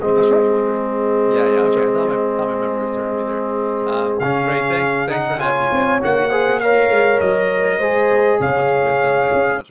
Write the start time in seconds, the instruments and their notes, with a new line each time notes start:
0.00 tuba G#3, trombone C4, horn G#4, trumpet D#5
4.19 tuba C#3, trombone C#4, trumpet F5
5.08 trombone D#4, trumpet F#5
5.39 trombone F4, horn C#5, trumpet G#5
5.71 tuba C4
6.01 tuba A#3, trombone F#4, trumpet F#5
6.29 trombone G#4, horn C5
6.59 trombone A#4, horn C#5, trumpet F5
6.89 tuba G#3
7.20 tuba F#3, trumpet D#5
7.78 tuba G#3, trombone G#4, horn C5
8.39 tuba C#3, horn C#5, trumpet F5
9.33 tuba C#4